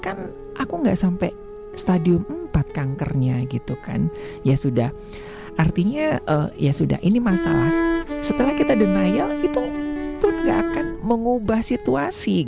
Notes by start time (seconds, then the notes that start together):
0.00 G#4
7.30 E4
8.08 D4
10.23 E4